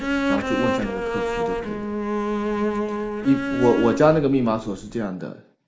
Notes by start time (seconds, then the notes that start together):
0.00 C#4
0.41 C4
0.83 A#3
1.64 G#3
3.24 C#4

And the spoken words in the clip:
然后去问一下那个客服就可以了。一我我家那个密码锁是这样的，